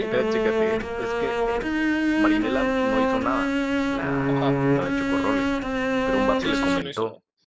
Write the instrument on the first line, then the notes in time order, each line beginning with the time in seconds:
cello
0.00 A3
0.81 A#3
1.61 D#4
2.41 C4
3.21 C#4
4.02 C#3
4.82 C#4
5.62 C4
6.44 C#4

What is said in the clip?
Espera, chécate, ¿eh? es que eh, Marinela no hizo nada, la, la de Chocorroles. Pero un vato Sí, le comentó.